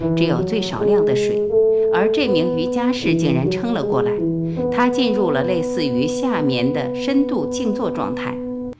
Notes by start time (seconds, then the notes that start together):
0.00 E3
0.36 F#3
0.78 G#3
1.49 A3
2.25 B3
3.03 E3
3.44 F#3
3.81 G#3
4.17 E3
4.56 B3